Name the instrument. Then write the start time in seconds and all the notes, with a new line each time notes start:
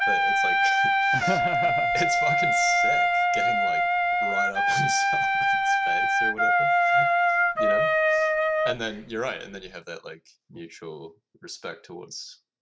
trumpet
0.00 G5
1.20 F5
4.54 G5
6.37 F5
7.56 D#5